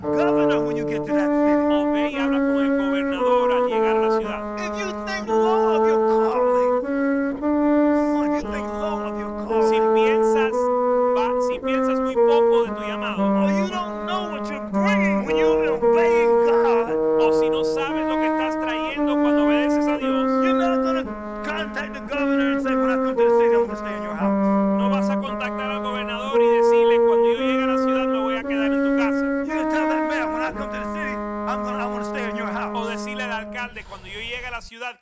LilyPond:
\new Staff \with { instrumentName = "bassoon" } { \time 4/4 \tempo 4 = 57 d4 d'4 cis'4 b8 a8 | gis4 a4 b8 cis'8 d'4 | gis4 a4 b4 c'8 ais8 | gis8 g8 gis4 g8 dis8 ais4 |
dis4 dis'4 d'4 c'4 | gis4 cis'8 c'8 ais8 gis8 g4 | gis4 ais4 c'4 cis'4 | dis'4 gis2. | }